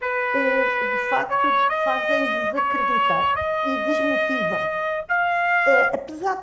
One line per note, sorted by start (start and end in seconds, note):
0.01 1.28 B4
1.29 1.69 C#5
1.69 2.54 D#5
2.55 3.35 C#5
3.35 5.04 D#5
5.09 5.93 F5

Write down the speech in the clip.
eh, de facto fazem desacreditar e desmotivam. Eh, apesar